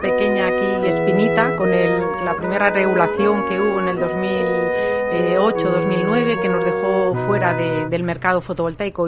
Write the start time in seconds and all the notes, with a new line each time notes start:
0.00 B3 F#4 D#5
0.81 E3 G#4 E5
1.58 F#3 A#3 A#4 D#5
2.00 C#5
2.36 G#3 D#4 G#4
2.42 B4
3.15 A#3 C#4 C#5
3.37 F#4
3.94 B3 D#5
4.35 A#3
4.75 G#3 G#4
5.14 F#3
5.54 E3 C#5
6.32 F#3 A#3 F#4
7.11 B2 D#4 B4